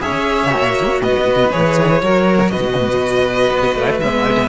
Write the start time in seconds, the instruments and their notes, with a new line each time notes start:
0.00 cello C#4, viola G#4, violin C#5 E5
0.50 cello A#3, viola F#4
1.01 cello B3, violin B4 D#5
1.51 cello E3, viola G#4, violin C#5
2.01 cello F#3, viola F#4, violin A#4
2.49 cello B2, violin B4 D#5
3.50 cello B3
3.75 cello A3
3.99 cello G#3, viola B3, violin E5